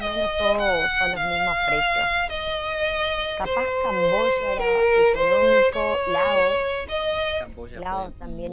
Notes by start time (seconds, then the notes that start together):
0.00 D#5
0.58 F#5
1.16 F5
2.29 D#5
3.45 C5
4.58 A#4
5.14 C5
5.72 C#5
6.88 D#5